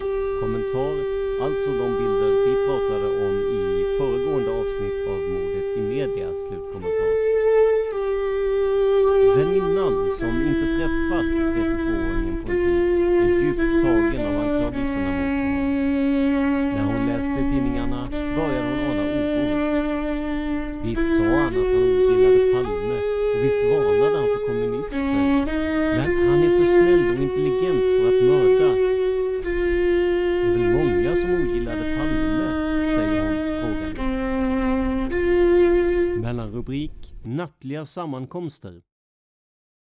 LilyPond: \new Staff \with { instrumentName = "viola" } { \time 4/4 \tempo 4 = 53 g'1~ | g'2 a'4 g'4~ | g'4 e'2 f'4 | e'8 d'8 cis'2. |
d'2~ d'8 e'8 fis'4 | gis'2 cis'8 dis'8 f'4 | fis'2 f'2 | dis'2 c'4 f'4 | }